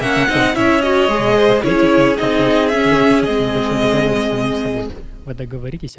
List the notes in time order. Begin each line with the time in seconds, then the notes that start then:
0.00 A#3 C#4 E5 F#5
0.27 C4 D#4 D#5
0.53 C#4 E4 C#5 E5
0.81 F#4 D#5
1.07 G#3 G#4
1.36 C5
1.62 C#4 E4 G#4 C#5
2.16 C4 D#4 D#5
2.68 C#4 E5
3.23 G#3 C4 D#5